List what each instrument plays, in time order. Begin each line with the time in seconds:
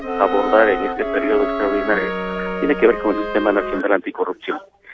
0.00 bassoon C4, clarinet A4, oboe D#5, flute F#5
0.97 bassoon C#4, clarinet G#4, oboe C#5, flute E5
1.88 bassoon F#3, clarinet A#4, flute D#5
2.85 bassoon G#3, clarinet G#4, oboe C5
3.34 clarinet F#4